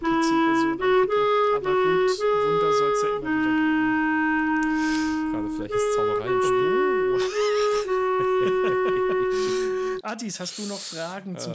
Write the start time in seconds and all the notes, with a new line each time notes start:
0.01 E4
0.78 F#4
1.07 G#4
1.61 F#4
2.17 G#4
3.21 D#4
5.68 G#4
6.24 F#4
7.30 G#4
7.84 F#4